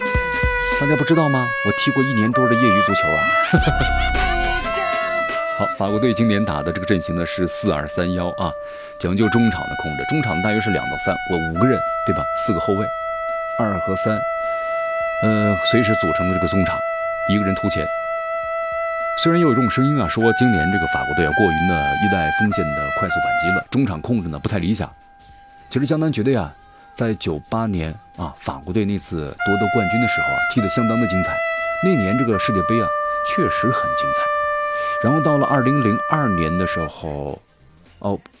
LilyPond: \new Staff \with { instrumentName = "trumpet" } { \time 4/4 \tempo 4 = 52 b'4 cis''4 d''8 e''8 fis''4 | e''4 d''2. | fis''2 e''2~ | e''1~ |
e''4. fis''4 g''4 e''8 | f''8 g''2.~ g''8~ | g''4. f''4 e''4. | d''1 | }